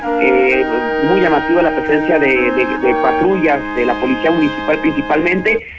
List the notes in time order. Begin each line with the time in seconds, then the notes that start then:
0.00 A#3 D4 A#4 F5
0.47 D#3 D#4 G5
1.88 D#4
2.34 C4 C5 G#5
2.79 A#3 C#5 G5
3.26 G#3 C5 G#5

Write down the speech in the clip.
eh, muy llamativa la presencia de, de, patrullas de la policía municipal principalmente.